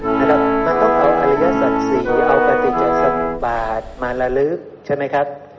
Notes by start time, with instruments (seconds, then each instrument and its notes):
0.00 bassoon A2, clarinet C#4, oboe E4, flute A4
0.66 bassoon E3, clarinet B3, flute G#4
1.35 bassoon A2, clarinet C#4, flute A4
2.04 bassoon D#3, clarinet B3, oboe F#4, flute B4
2.71 bassoon E3, oboe E4, flute G#4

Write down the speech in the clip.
นะครับ มันต้องเอาอริยสัจสี่เอาปฏิจจสมุปบาทมาระลึกใช่ไหมครับ